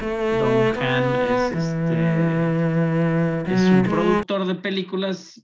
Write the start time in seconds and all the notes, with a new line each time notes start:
0.00 A3
0.74 B3
1.53 E3
3.46 F#3
3.86 G#3